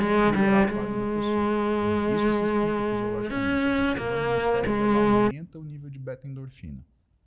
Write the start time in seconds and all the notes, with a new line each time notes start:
0.00 G#3
0.35 G3
0.68 G#3
3.30 C#4
3.97 A#3
4.66 G#3